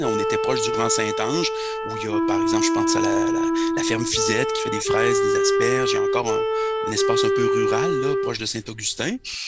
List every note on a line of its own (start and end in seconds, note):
0.00 2.09 A4
2.09 4.13 E4
4.13 4.82 A4
4.85 6.24 G4
6.24 6.94 A4
6.95 8.35 G4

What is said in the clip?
On était proche du Grand Saint-Ange, où il y a, par exemple, je pense à la, ferme Fisette qui fait des fraises, des asperges. Il y a encore un, espace un peu rural, là, proche de Saint-Augustin.